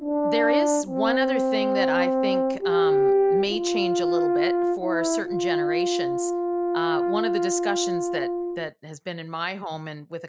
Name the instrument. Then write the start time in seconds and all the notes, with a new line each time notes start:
horn
0.00 D4
0.85 C4
2.59 G4
3.50 F4
4.79 E4
5.24 F4